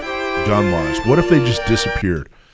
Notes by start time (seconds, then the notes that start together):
0.00 E4 G4 C5 G5
0.52 F4 A5
0.77 E4
1.03 A#3 F4 D5
1.55 A#4 G5